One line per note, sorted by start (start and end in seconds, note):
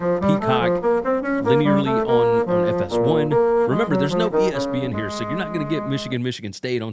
0.00 0.20 F3
0.20 0.40 G3
0.40 0.60 A3
0.60 0.80 F3
0.81 1.02 A#3
1.04 1.21 C4
1.21 1.42 C#4
1.44 1.63 A#3
1.63 1.84 G3
1.85 2.05 A3
2.06 2.45 A#3
2.45 2.86 F3
2.89 3.29 A#2
3.29 3.69 A#3
3.69 3.89 G#3
3.89 4.09 F#3
4.09 4.30 F3
4.31 4.51 D#3
4.51 4.91 C#3
4.91 6.15 G#3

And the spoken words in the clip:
Peacock, linearly on on FS1. Remember, there's no ESPN here, so you're not going to get Michigan Michigan State on